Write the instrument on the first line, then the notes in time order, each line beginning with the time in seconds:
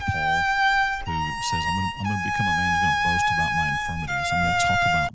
violin
0.00 G5
1.05 A#5
2.04 G#5
4.07 F5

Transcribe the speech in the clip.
Paul, who says, "I'm going to I'm going to become a man who's going to boast about my infirmities. I'm going Yeah. to talk about